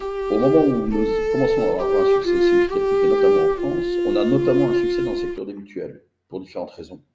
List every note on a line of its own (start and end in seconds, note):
0.00 0.90 G4
0.91 1.79 A4
1.79 2.23 G4
2.24 2.68 F4
2.68 3.57 G4
3.57 5.36 F4